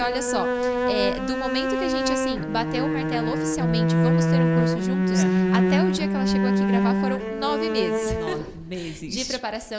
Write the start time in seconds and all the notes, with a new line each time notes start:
0.00 B3
1.16 C4
2.38 D#3
3.57 E3
4.77 F#3
5.99 G3
7.19 A3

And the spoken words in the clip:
olha só, é, do momento que a gente assim bateu o martelo oficialmente, vamos ter um curso juntos, é. até o dia que ela chegou aqui gravar foram nove meses. Nove meses. de preparação,